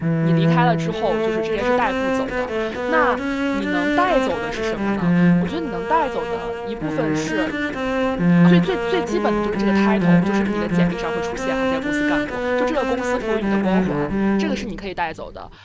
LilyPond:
\new Staff \with { instrumentName = "cello" } { \time 4/4 \tempo 4 = 132 e2 a4. b8 | c'4 b8 a8 b4 cis'4 | d'4 c'8 ais8 a8 g8 f4 | ais2. dis4 |
dis'8 d'8 c'4 f4 ais4 | gis4 g4 f8 g8 gis8 f8 | ais4 c'4 d'4 b4 | c'8 b8 a8 g8 fis8 d8 g4 | }